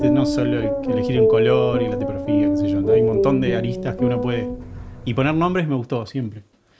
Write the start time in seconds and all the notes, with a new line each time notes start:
0.00 D4
0.60 C#4
0.85 B3
1.14 A3
1.72 B3
1.98 C#4
2.26 D4
2.85 A3
3.12 G3
3.45 F#3
3.98 B3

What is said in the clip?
No solo el- elegir un color y la tipografía, qué sé yo. Hay un montón de aristas que uno puede. Y poner nombres me gustó siempre.